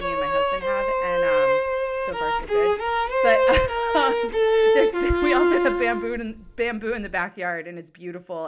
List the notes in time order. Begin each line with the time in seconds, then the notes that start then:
0.00 C#5
0.60 C5
2.11 A#4
2.48 G#4
2.79 A#4
3.10 C5
3.67 A#4
4.32 A4
4.92 F4